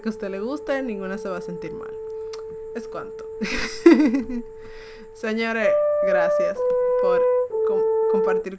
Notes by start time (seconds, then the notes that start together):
0.00 A4
5.61 D5
6.55 B4
7.50 A4